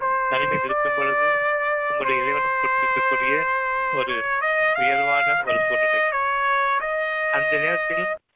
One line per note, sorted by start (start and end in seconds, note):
0.00 0.68 C5
0.68 2.03 D5
2.03 4.08 C5
4.08 4.41 C#5
4.41 4.75 D#5
4.75 5.43 F5
5.46 6.11 D#5
6.11 6.80 C#5
6.80 8.17 D#5